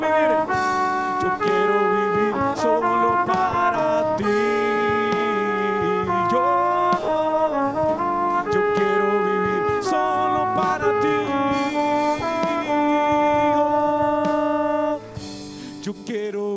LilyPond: \new Staff \with { instrumentName = "trombone" } { \time 4/4 \tempo 4 = 128 dis'4 fis'2 gis'4~ | gis'4 cis'8 dis'8 f'4 fis'8 f'8 | dis'4 gis'2.~ | gis'4 f'2 dis'4 |
cis'8 dis'8 f'4 gis'2~ | gis'4 fis'2 gis'4 | cis'4 d'4 e'4 d'4~ | d'1 | }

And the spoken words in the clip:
vivir. Yo quiero vivir solo para ti. Yo yo quiero vivir solo para ti. Oh, yo quiero